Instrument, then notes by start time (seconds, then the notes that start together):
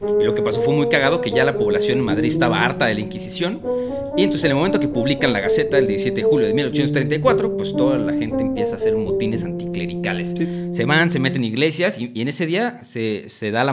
tuba
0.01 G#3
0.52 A#3
1.03 B3
1.31 A#3
1.53 G#3
2.06 D#3
2.32 E3
2.58 F#3
3.63 B3
3.88 C#4
4.11 D4
4.41 C#4
4.65 D4
4.93 C#4
5.19 B3
5.43 A3
5.71 G3
6.20 A3
6.70 D3
7.26 G3
7.73 D4
8.30 C4
8.56 A#3
8.79 A3
9.06 G3
9.32 F3